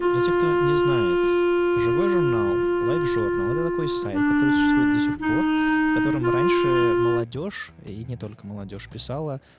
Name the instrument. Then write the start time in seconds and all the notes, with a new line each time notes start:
clarinet
0.00 F4
4.12 D4
5.20 D#4
6.20 F4